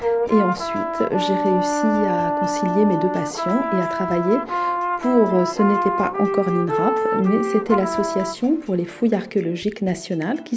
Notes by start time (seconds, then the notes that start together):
0.00 A#3
0.29 F4
0.59 E4
1.11 D4
3.37 E4
4.48 F4
5.01 E4
5.57 F4
6.13 G4
6.68 A4
7.24 G4
7.69 F4
7.81 E4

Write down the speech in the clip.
Et ensuite, j'ai réussi à concilier mes deux passions et à travailler pour, ce n'était pas encore l'INRAP, mais c'était l'Association pour les fouilles archéologiques nationales qui